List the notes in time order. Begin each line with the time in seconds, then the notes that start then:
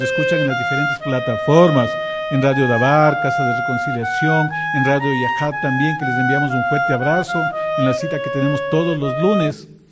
0.00 C5
0.48 F5
0.99 D#5
2.50 G#5
2.99 F5
4.00 F#5
4.49 G#5
4.99 A#5
5.50 G#5
6.00 F#5
6.49 F5
6.99 F#5
7.27 F5
7.51 D#5
7.99 C#5
9.01 D#5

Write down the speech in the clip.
escuchan en las diferentes plataformas, en Radio Dabar, Casa de Reconciliación, en Radio Yahat también, que les enviamos un fuerte abrazo en la cita que tenemos todos los lunes.